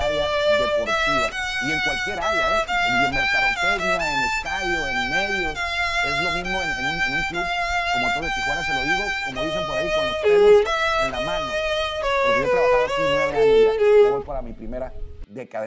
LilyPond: \new Staff \with { instrumentName = "violin" } { \time 4/4 \tempo 4 = 135 d''2 e''4 fis''4~ | fis''4 e''4 f''4 g''4 | f''8 e''8 a''4 g''2~ | g''8 f''2 g''4.~ |
g''8 f''2 g''4.~ | g''4 dis''2 gis'4 | e''4 dis''2 cis''4 | b'4 cis''4 a'4 gis'4 | }